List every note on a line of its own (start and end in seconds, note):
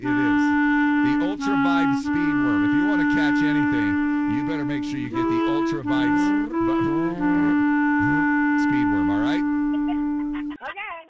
0.02 1.38 D4
1.38 2.02 C#4
2.02 5.09 D4
5.11 5.79 E4
5.83 6.48 D4
6.48 7.15 E4
7.15 10.56 D4